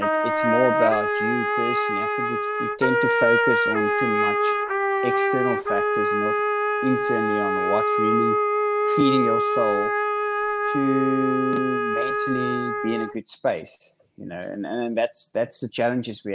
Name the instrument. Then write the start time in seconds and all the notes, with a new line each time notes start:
trumpet
0.01 D#4
0.90 G#4
2.80 A#4
3.74 G#4
4.69 G4
5.65 G#4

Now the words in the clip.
It's it's more about you personally. I think we, we tend to focus on too much external factors not internally on what's really feeding your soul to mentally be in a good space you know and, and that's that's the challenges we